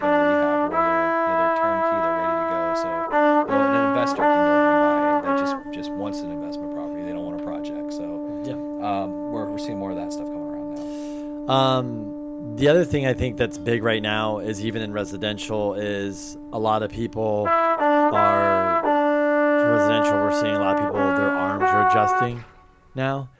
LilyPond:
\new Staff \with { instrumentName = "trombone" } { \time 4/4 \tempo 4 = 86 d'4 e'2.~ | e'8 d'8 cis'4 d'4. cis'8 | d'1~ | d'1~ |
d'1~ | d'1~ | d'4 e'8 d'8 e'4 d'4~ | d'2 cis'4 fis'4 | }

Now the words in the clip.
been rehabbed where they're you know they're turnkey, they're ready to go. So, you know, an investor can go in and buy it that just just wants an investment property. They don't want a project. So, Yeah. um, we're we're seeing more of that stuff coming around now. Um, the other thing I think that's big right now is even in residential is a lot of people are for residential. We're seeing a lot of people their arms are adjusting now,